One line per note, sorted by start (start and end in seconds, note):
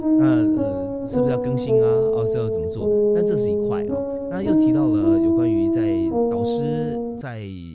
0.00 0.56 D#4
0.56 1.11 C#4
1.13 1.66 B3
1.66 2.77 A3
2.79 3.88 G#3
3.88 4.43 C#4
4.45 5.01 D#4
5.02 6.11 E4
6.11 7.21 A#3